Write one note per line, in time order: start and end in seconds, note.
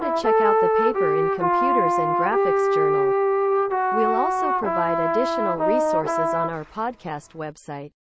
0.00 0.23 E4
0.23 0.93 A4
0.94 1.40 G4
1.40 2.31 F4
2.31 3.70 G4
3.70 4.63 F#4
4.65 5.58 E4
5.58 6.04 D#4
6.05 6.52 E4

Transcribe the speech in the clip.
to check out the paper in Computers and Graphics Journal. We'll also provide additional resources on our podcast website.